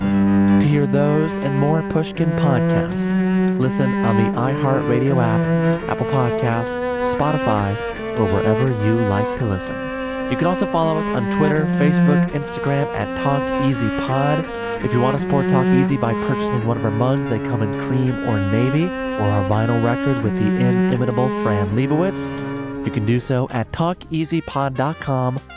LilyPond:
\new Staff \with { instrumentName = "cello" } { \time 4/4 \tempo 4 = 83 g,4 g2 e4 | fis4 g4 d4 e4 | a4 b4 c'8 ais8 a4 | b4 c'2 gis8 g8 |
f4 ais4 c'4 cis'8 c'8 | ais8 gis8 fis4 gis4 cis4~ | cis4 cis'4 c'4 cis'4 | fis4 gis4 cis2 | }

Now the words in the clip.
To hear those and more Pushkin podcasts, listen on the iHeartRadio app, Apple Podcasts, Spotify, or wherever you like to listen. You can also follow us on Twitter, Facebook, Instagram at TalkEasyPod. If you want to support Talk Easy by purchasing one of our mugs, they come in cream or navy, or our vinyl record with the inimitable Fran Lebowitz, you can do so at talkeasypod.com